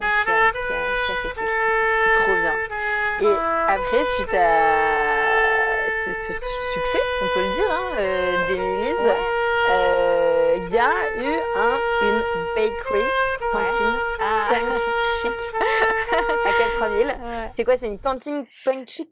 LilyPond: \new Staff \with { instrumentName = "oboe" } { \time 4/4 \tempo 4 = 112 gis'8 a'8 b'4. a'4.~ | a'4 gis'4 e'4 b'4 | a'1 | b'2. c''4 |
ais'1 | a'4 ais'2. | c''4 ais'4. a'8 ais'4~ | ais'4 a'4 ais'2 | }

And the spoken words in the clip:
qui, a, qui, a, qui a fait tilt. Trop bien. Et après, suite à ce, ce succès, on peut le dire, hein, euh, d'Émilise, Ouais. euh, il y a eu un, une bakery, Ouais. Ah. punk chic à Cap 3000. Ouais. C'est quoi C'est une cantine punk chic?